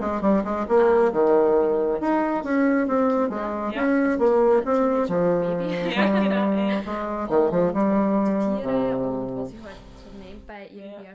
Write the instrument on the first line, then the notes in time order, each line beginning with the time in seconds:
bassoon
0.00 G#3
0.21 G3
0.44 G#3
0.68 A#3
1.12 D#3
2.00 D#4
2.43 C#4
2.87 C4
3.29 G#3
3.74 C#4
4.18 A#3
4.65 C4
5.08 F3
5.94 G3
6.85 G#3
7.28 D#3
7.50 F3
7.73 G3
8.61 C3